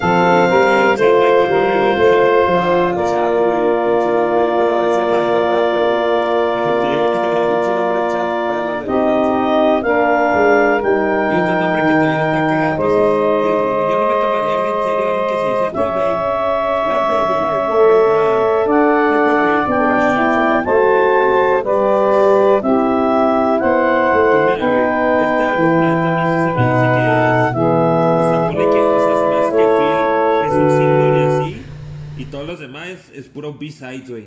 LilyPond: <<
  \new Staff \with { instrumentName = "clarinet" } { \time 4/4 \tempo 4 = 61 f''4 c''2 d''4~ | d''1~ | d''4 dis''4 f''4 g''4~ | g''4 dis''2. |
e''2. fis''4 | g''4 a''4 d''4 e''4 | fis''4 g''2 fis''4 | e''4 d''4 cis''4 b'4 | }
  \new Staff \with { instrumentName = "saxophone" } { \time 4/4 a'8 ais'8 c''8 ais'8 c''4 ais'4~ | ais'1~ | ais'4 g'4 ais'2~ | ais'4 c''2. |
cis''2. d''4~ | d''4 c''4 b'4 g'4 | c''4 b'2~ b'8 a'8 | gis'4 b'4 a'2 | }
  \new Staff \with { instrumentName = "horn" } { \time 4/4 c'4 f'2.~ | f'1~ | f'4 dis'4 d'4 dis'4~ | dis'2 gis'2~ |
gis'2 a'2 | d'8 e'8 fis'4 g'4 e'4~ | e'4 dis'4 e'4 dis'4 | b4 e'2 fis'4 | }
  \new Staff \with { instrumentName = "tuba" } { \time 4/4 f8 g8 a8 g8 a8 f8 ais4~ | ais1~ | ais4 c'4 ais8 gis8 g8 f8 | dis4 gis2. |
cis'2 a4 d'4 | b4 a4 g4 c'4 | b8 a8 b4 e4 b,4 | e4 gis4 a4 d4 | }
>>